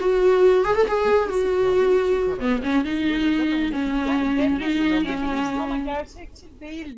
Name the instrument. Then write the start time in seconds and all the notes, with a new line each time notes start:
viola
0.00 F#4
0.64 G#4
0.75 A4
0.87 G#4
1.29 F#4
2.39 B3
2.63 C#4
2.84 D#4
3.72 C#4
4.60 D#4
5.04 C#4